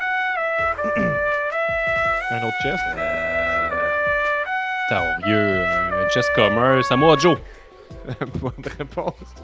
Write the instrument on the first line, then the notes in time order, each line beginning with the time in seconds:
trumpet
0.00 F#5
0.36 E5
0.77 D5
1.51 E5
2.21 F#5
2.96 E5
3.70 D5
4.45 F#5
5.21 E5
5.90 D5
6.66 C#5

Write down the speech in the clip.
là. Un autre chest. Euh... Torieux. Un chest commun. Samoa Joe. bonne réponse.